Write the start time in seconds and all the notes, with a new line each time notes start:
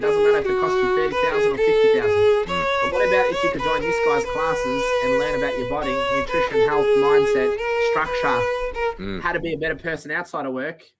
0.00 G#4
0.45 F#4
1.11 B4
1.32 G#4
1.57 A4
2.01 G#4
2.47 C#5
2.92 B4
3.32 C#5
3.59 B4
3.80 A#4
4.24 B4
5.81 C#5
6.28 B4
6.52 A4
6.70 G#4
7.57 A#4
8.05 B4
8.74 A#4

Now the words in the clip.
Doesn't matter if it costs you thirty thousand or fifty thousand. Mm. But what about if you could join this guy's classes and learn about your body, nutrition, health, mindset, structure, Mm. how to be a better person outside of work?